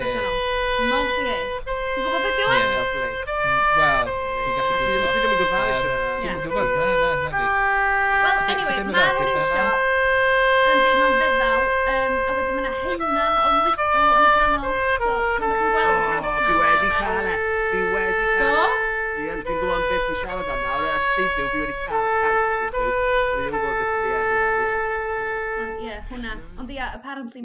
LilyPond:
\new Staff \with { instrumentName = "oboe" } { \time 4/4 \tempo 4 = 74 b'2 c''2 | d''4 c''2. | b'4 g'2 c''4~ | c''1 |
e''4 d''4 c''8 ais'8 a'4 | d''4 a'2. | b'4 cis''2 a'4 | b'4 a'2. | }